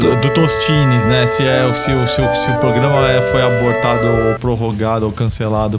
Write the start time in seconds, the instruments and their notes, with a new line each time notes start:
0.00 tuba A3, trombone A4, horn C#5, trumpet E5
1.45 tuba D4, horn D5, trumpet F#5
1.81 tuba C#4, horn E5
2.04 horn D5
2.19 tuba B3, trombone D4, trumpet G5
2.57 tuba A3, trumpet F#5
2.91 tuba G3, trombone B4, trumpet E5
3.64 tuba A3, trombone A4, horn C#5
4.04 trombone G4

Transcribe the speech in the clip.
Do, do Tostines, né? Se, é, se, o, se, se o programa é- foi abortado ou prorrogado ou cancelado